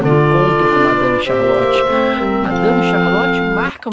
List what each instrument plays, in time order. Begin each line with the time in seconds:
0.00 double bass D3, clarinet F4, horn A4, oboe D5
0.64 double bass D4
0.94 horn B4
1.25 double bass C4, clarinet G4, horn C5, oboe E5
1.56 double bass A#3
1.88 double bass A3, clarinet C4
2.16 double bass G3, horn A#4
2.45 double bass F3, horn A4, oboe F5